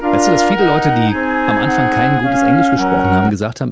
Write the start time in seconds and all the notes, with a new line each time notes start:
0.00 D4 F4 A#4 F5
0.54 D#4 F#5
1.10 C4 G#4 G#5
1.65 F#5
2.21 C#4 F5
2.76 F#3 A#4 F#5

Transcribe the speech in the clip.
Weißt du, dass viele Leute, die am Anfang kein gutes Englisch gesprochen haben, gesagt haben,